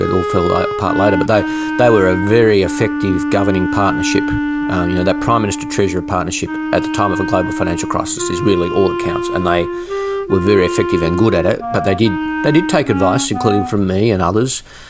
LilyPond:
\new Staff \with { instrumentName = "clarinet" } { \time 4/4 \tempo 4 = 140 gis'2 d'4 dis'4~ | dis'2 d'2~ | d'1~ | d'2. dis'4~ |
dis'2. f'4~ | f'2. g'4 | f'2. ais4 | dis'2 cis'4 b4 | }